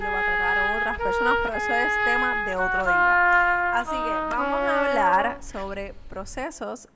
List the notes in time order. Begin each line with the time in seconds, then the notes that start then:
0.00 G#4
0.99 A#4
1.52 G#4
2.57 F#4
2.84 F4
3.85 D#4
4.36 C#4